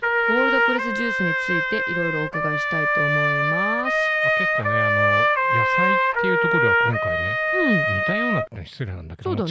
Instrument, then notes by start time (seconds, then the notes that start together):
trumpet
0.02 A#4
0.78 C5
2.33 D5
3.84 D#5
4.64 D5
5.36 C5
6.15 A#4
6.92 D#5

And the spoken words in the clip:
コールドプレスジュースについていろいろお伺いしたいと思います。まあ、結構ねあの野菜っていうところでは今回ねうん。似たようなって失礼なんだけどね。